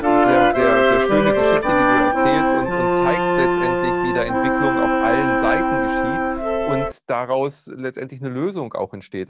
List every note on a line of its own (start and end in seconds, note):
0.00 0.53 D4
0.00 0.55 F4
0.00 0.26 A4
0.00 0.53 F5
0.26 0.53 B4
0.53 1.08 C4
0.53 1.61 G4
0.53 1.06 C5
0.53 1.06 E5
1.08 1.34 G3
1.08 1.33 B4
1.08 1.61 D5
1.33 1.61 A3
1.33 1.59 C5
1.61 2.14 B3
1.61 2.11 D4
1.61 2.14 D5
1.61 2.64 G5
2.11 2.66 C4
2.11 2.64 E4
2.11 6.92 C5
2.64 4.25 F3
2.64 4.26 F4
2.64 4.23 A5
4.25 6.90 C4
4.25 6.40 E4
4.25 6.36 G5
6.36 6.92 A4
6.36 6.89 E5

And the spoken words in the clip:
sehr, sehr, sehr schöne Geschichte, die du erzählst und, und zeigt letztendlich, wie da Entwicklung auf allen Seiten geschieht und daraus letztendlich eine Lösung auch entsteht.